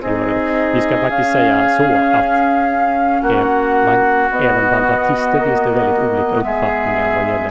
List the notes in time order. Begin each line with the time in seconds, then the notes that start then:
0.00 C4 D#4 G#4 D#5
1.07 C#4 F5
3.21 A#3 F#4 F#5
4.30 B3 D#5
5.38 A#3
6.42 G#3 G#4 E5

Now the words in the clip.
kan göra det. Vi ska faktiskt säga så att eh, man, även bland baptister finns det väldigt olika uppfattningar vad gäller